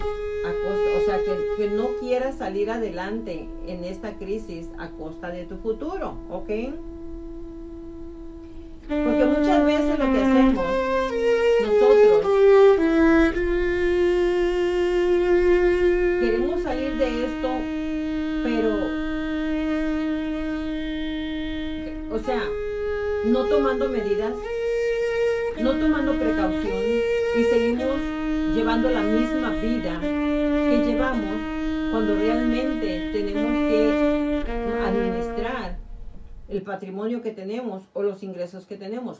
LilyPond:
\new Staff \with { instrumentName = "viola" } { \time 4/4 \tempo 4 = 54 gis'2 e'2~ | e'1 | d'4 c'8 c''8 ais'8 gis'8 g'8 e'8 | f'2. dis'4~ |
dis'1 | gis'2 ais'4 dis'4 | ais'4 dis'2 d'4 | dis'2 d'4 ais4 | }